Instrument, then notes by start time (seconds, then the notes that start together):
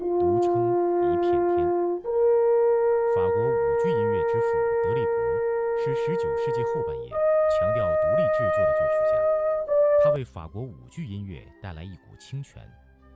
horn
0.00 F4
2.04 A#4
7.11 D#5
9.67 D5